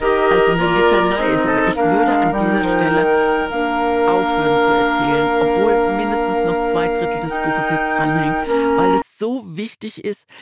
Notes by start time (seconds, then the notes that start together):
0.00 D#3 G4 A#4 D#5
0.57 A#3 F4 D5
1.15 C4 D#4 D#5
1.46 A4
1.75 A#3 D4 A#4 F5
2.05 G#3
2.31 G3 D#4 G5
2.62 F3
2.91 D#3
3.50 A#3 D4 F5
7.28 D#4 G5
8.45 A#3 C#4 A#5